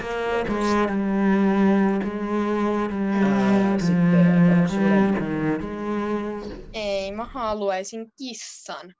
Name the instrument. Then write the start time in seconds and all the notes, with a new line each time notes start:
cello
0.00 A#3
0.48 G#3
0.88 G3
2.03 G#3
2.89 G3
3.80 F3
4.69 G3
5.19 D#3
5.60 G#3